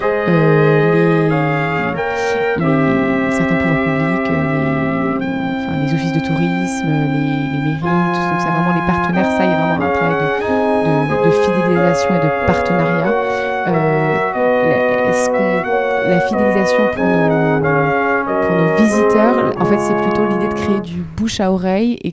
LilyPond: <<
  \new Staff \with { instrumentName = "trumpet" } { \time 4/4 \tempo 4 = 92 dis''2 f''4 g''4 | e''1 | g''1 | gis''2 g''4 f''8 fis''8 |
gis''2 f''2 | fis''4 e''4 dis''4. e''8 | fis''4 dis''4 gis''8 fis''8 f''4 | dis''2 cis''2 | }
  \new Staff \with { instrumentName = "horn" } { \time 4/4 c''2 cis''2 | c''1~ | c''1~ | c''2. gis'4~ |
gis'4 c''4 cis''2~ | cis''4 ais'4 b'2 | cis''4 b'4 gis'2 | ais'4 gis'8 fis'8 f'2 | }
  \new Staff \with { instrumentName = "trombone" } { \time 4/4 gis'2. ais'4 | g'1 | e'1 | f'2 dis'4 cis'4 |
dis'4 gis'2. | fis'1~ | fis'2 dis'4 cis'4~ | cis'4 c'4 gis2 | }
  \new Staff \with { instrumentName = "tuba" } { \time 4/4 gis2 cis'4 ais4 | c'1~ | c'1 | f2 c'4 cis'4 |
c'4 gis4 cis'4 b4 | ais4 fis4 b2 | ais4 b4 c'4 cis'4 | fis4 gis4 cis2 | }
>>